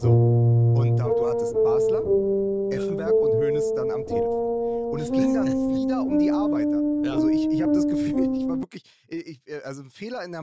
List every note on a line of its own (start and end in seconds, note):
0.02 1.04 A#2
1.04 1.53 A#3
1.53 2.03 A3
2.04 3.04 G3
3.04 4.06 A3
4.09 5.09 A#3
5.09 6.09 C4
6.09 7.10 D4
7.14 7.64 D#4
7.64 8.13 D4
8.13 8.63 C4